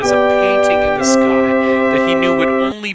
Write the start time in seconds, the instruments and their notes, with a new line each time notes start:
0.00 tuba B3, trombone G4, horn D5, trumpet G5
0.99 tuba C4, horn C5, trumpet E5